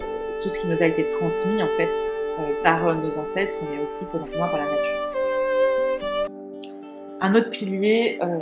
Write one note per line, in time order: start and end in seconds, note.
0.00 4.26 A4
4.32 5.13 D5
5.13 5.99 C5
6.01 6.27 D5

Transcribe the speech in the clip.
tout ce qui nous a été transmis en fait par nos ancêtres, mais aussi potentiellement par la nature. Un autre pilier